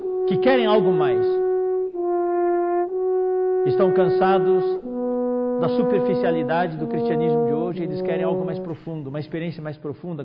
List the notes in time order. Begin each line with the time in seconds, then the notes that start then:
0.00 F#4
1.93 F4
2.87 F#4
4.83 B3
6.77 A#3
7.73 F#3